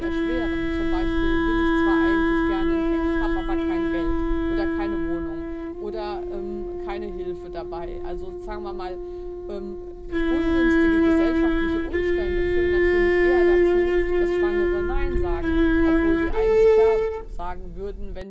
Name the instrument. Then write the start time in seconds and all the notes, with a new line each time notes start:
viola
0.00 E4
5.72 F4
10.11 E4
11.92 F4
15.41 E4
16.32 A4